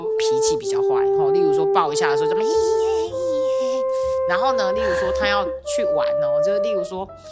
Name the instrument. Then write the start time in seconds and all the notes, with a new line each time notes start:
horn
0.00 A4
0.61 G4
1.83 A4
3.10 C5
5.64 D5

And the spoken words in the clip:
脾气比较坏哈。例如说抱一下的时候，这么嘿嘿嘿嘿嘿嘿，然后呢，例如说它要去玩哦，就是例如说